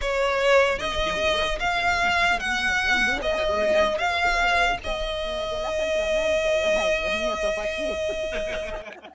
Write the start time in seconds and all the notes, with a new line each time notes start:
0.01 C#5
0.78 D#5
1.59 F5
2.39 F#5
3.21 D#5
3.98 F5
4.83 D#5